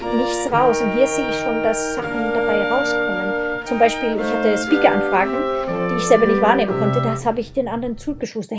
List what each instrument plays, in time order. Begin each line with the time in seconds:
0.00 double bass A#3, horn F4, clarinet D5, oboe A#5
0.50 double bass D#3, horn D#4, clarinet A#4, oboe G5
2.00 double bass A#3, horn D4, oboe F5
3.64 double bass D#4, horn D#4, oboe G5
4.17 double bass A3, clarinet C5, oboe F5
4.66 double bass B3, horn D4, clarinet G4
5.15 horn C4, double bass C4, oboe E5
5.66 double bass F3, clarinet A4, oboe D5
5.94 horn B3
6.06 horn A3
6.17 double bass G3, horn B3, clarinet G4
6.67 double bass C3, horn G3, oboe E5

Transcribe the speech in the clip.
nichts raus. Und hier sehe ich schon, dass Sachen dabei rauskommen. Zum Beispiel, ich hatte Speaker-Anfragen, die ich selber nicht wahrnehmen konnte. Das habe ich den anderen zugeschustert.